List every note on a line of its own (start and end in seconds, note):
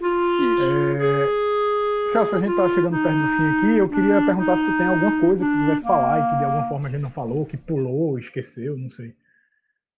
0.00 0.96 F4
0.96 2.43 G#4
2.44 2.88 F4
2.88 3.86 D#4
3.89 4.35 D4
4.35 5.33 D#4
5.38 5.81 D4
5.81 6.78 A#3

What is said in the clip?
Isso. É... Celso, a gente está chegando perto do fim aqui. Eu queria perguntar se tu tem alguma coisa que tu quisesse falar e que de alguma forma a gente não falou, que pulou, esqueceu, não sei.